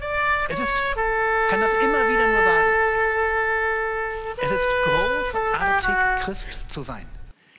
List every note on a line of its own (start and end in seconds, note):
0.00 0.48 D5
0.49 0.95 C#5
0.95 4.34 A4
4.37 5.33 B4
5.33 5.57 A4
5.59 5.82 G4
5.82 6.30 F#4